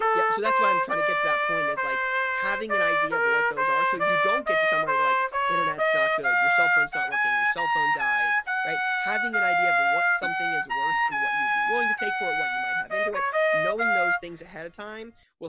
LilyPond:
\new Staff \with { instrumentName = "trumpet" } { \time 4/4 \tempo 4 = 135 a'4 c''4 d''2 | c''2 d''4 ais'4 | c''4 d''4 dis''4 c''4 | cis''4 dis''4 f''4. fis''8 |
gis''4 ais''4 gis''4 fis''4~ | fis''4 f''2 fis''4 | ais''4 gis''2 fis''4~ | fis''4 dis''8 cis''8 dis''4 f''4 | }